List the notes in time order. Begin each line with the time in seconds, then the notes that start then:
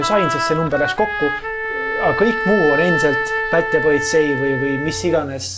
0.00 E4
0.71 F#4
0.96 G#4
1.42 A4